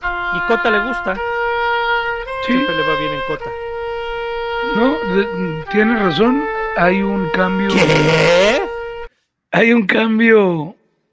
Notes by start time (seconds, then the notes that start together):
0.02 F4
1.15 A#4
2.26 C5
3.40 A#4
5.66 G4
6.24 A4
6.82 A#4